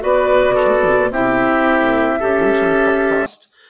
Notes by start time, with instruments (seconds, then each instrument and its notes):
0.00 bassoon B3, clarinet F#4, oboe B4, flute D5
0.54 oboe A4
1.10 bassoon C4, clarinet E4, oboe G4, flute E5
2.19 bassoon C#4, clarinet G4, oboe A4